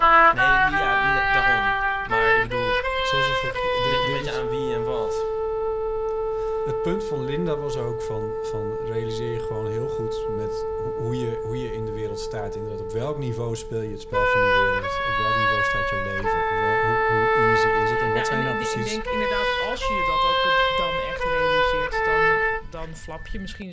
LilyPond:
\new Staff \with { instrumentName = "oboe" } { \time 4/4 \tempo 4 = 85 e'8 fis'8 g'2 a'8 b'8 | c''4 b'4 a'2~ | a'1~ | a'1~ |
a'1 | b'4 cis''2 a'4~ | a'2. b'4 | c''2 b'4 a'4 | }